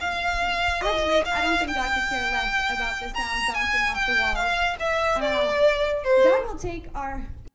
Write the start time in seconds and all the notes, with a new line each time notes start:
0.00 F5
0.82 D#5
1.25 F5
1.67 G5
3.13 A#5
3.54 G#5
3.94 G5
4.35 F5
4.79 E5
5.20 D5
6.04 C5